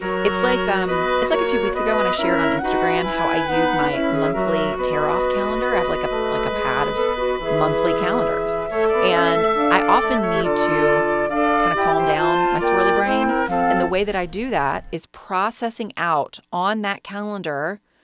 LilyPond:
<<
  \new Staff \with { instrumentName = "flute" } { \time 4/4 \tempo 4 = 138 cis''2 dis''4 cis''4 | dis''4 e''4 fis''4 gis''4 | fis''4 e''2 dis''4~ | dis''1~ |
dis''4 e''2.~ | e''2 f''4 e''4 | d''2 f''4 g''4 | a''4 g''2 f''4 | }
  \new Staff \with { instrumentName = "oboe" } { \time 4/4 ais'2 b'4 cis''4 | b'4 ais'4 b'2~ | b'2 ais'4 b'4~ | b'1~ |
b'1 | cis''8 d''8 e''4. d''4 cis''8 | a'2 d''4. c''8~ | c''4 d''4 c''8 ais'8 a'4 | }
  \new Staff \with { instrumentName = "clarinet" } { \time 4/4 fis'1~ | fis'4 e'4 fis'4 e'4 | dis'4 e'8 gis'8 fis'2~ | fis'2. gis'4 |
a'8 fis'8 gis'2. | a'2.~ a'8. g'16 | f'2 a'4 g'4 | f'2 e'4 c'4 | }
  \new Staff \with { instrumentName = "bassoon" } { \time 4/4 fis2 b4 ais4 | b4 cis'4 dis'4 e'4 | b4 cis'4 fis4 b4~ | b2 a4 gis4 |
b4 e2. | a8 b8 cis'8 a8 d'4 a4 | d2 d'4 e'4 | f'4 ais4 c'4 f4 | }
>>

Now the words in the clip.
It's like um it's like a few weeks ago when I shared on Instagram how I use my monthly tear off calendar. I have like a like a pad of monthly calendars. And I often need to kind of calm down my swirly brain. And the way that I do that is processing out on that calendar